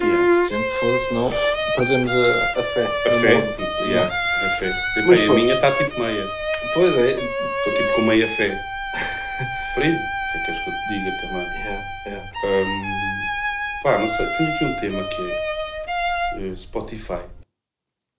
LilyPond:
\new Staff \with { instrumentName = "violin" } { \time 4/4 \tempo 4 = 117 f'4 c''4. d''8 dis''8 g''8 | f''4 d''2 dis''4 | f''4 fis''4 dis''4 cis''8 dis''8~ | dis''2 cis''2 |
gis''8 g''2.~ g''8~ | g''1 | ais''4 gis''2 f''4~ | f''4 dis''2 f''4 | }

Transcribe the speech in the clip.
Yeah. Gente, foda-se, não perdemos a, a fé. A no fé. mundo. Yeah, a fé. Mas e a minha está tipo meia. Pois é, Estou tipo com meia fé. Primo, o que é que queres que eu te diga também? é, é. Hum, pá, não sei, tenho aqui um tema que é eh, Spotify.